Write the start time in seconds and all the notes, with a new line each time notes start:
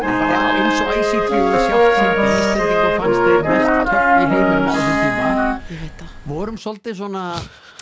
0.00 G#3 D#4 C5 G#5
0.85 G#4 D#5
1.27 C#4 C#5 F5
1.51 C4
1.70 A#3 A#4
1.96 G#3
2.14 G3 D#5
2.57 G#3 G#4 C5
3.00 A#3 F4 A#4 C#5
3.42 C4 D#4 G#4 D#5
3.66 F#4
3.84 C#4 F4 F5
4.28 F#3 A#4 D#5
4.65 F#5
4.72 G#3 G#4 D#5
5.15 C4
5.36 F#4